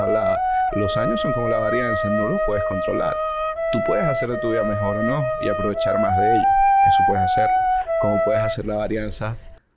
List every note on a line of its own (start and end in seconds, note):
0.00 0.35 E5
0.35 0.70 F#5
0.70 3.55 D#5
3.55 4.26 E5
4.29 5.72 D#5
5.73 6.07 E5
6.07 6.41 F#5
6.41 7.12 G5
7.12 7.84 F#5
7.85 8.57 E5